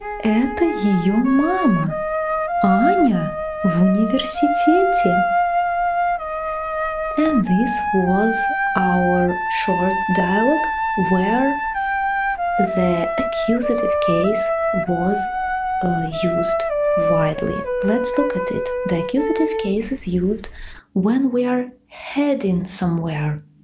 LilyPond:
\new Staff \with { instrumentName = "flute" } { \time 4/4 \tempo 4 = 97 gis'2 cis''4 dis''4 | f''4 dis''2 f''4~ | f''2 dis''2 | gis''4 g''2 a''4~ |
a''2. g''4 | f''8 e''4. d''4 e''4 | fis''2 e''4 d''4 | cis''8 b'2~ b'8 a'4 | }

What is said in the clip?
это ее мама. Аня в университете. And this was our short dialogue where the accusative case was uh, used widely. Let's look at it. The accusative case is used when we are heading somewhere,